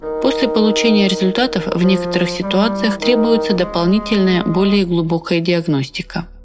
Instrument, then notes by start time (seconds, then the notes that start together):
bassoon
0.01 D#3
1.80 F3
2.41 G3
2.99 D#3
3.59 G#3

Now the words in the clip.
После получения результатов в некоторых ситуациях требуется дополнительная, более глубокая диагностика.